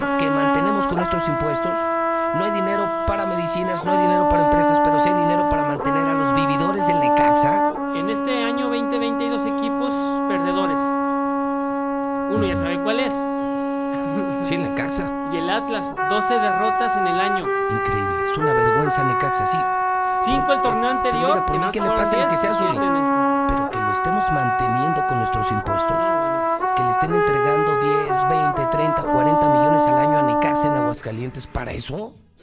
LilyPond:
\new Staff \with { instrumentName = "trombone" } { \time 4/4 \tempo 4 = 62 cis'4 e'2. | d'2 cis'4 d'4 | cis'1~ | cis'1~ |
cis'8 fis'4. g'4 a'8 fis'8~ | fis'2~ fis'8 e'4 cis'8~ | cis'8 fis'2 e'4 fis'8 | gis'4 fis'8 e'8 d'2 | }